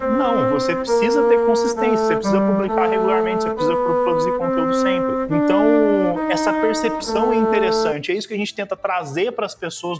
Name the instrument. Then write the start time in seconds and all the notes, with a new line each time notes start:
bassoon
0.00 C4
0.87 A#3
1.75 A3
2.23 G3
2.67 A3
3.56 B3
4.40 C4
5.29 D4
6.14 D#4
7.06 A3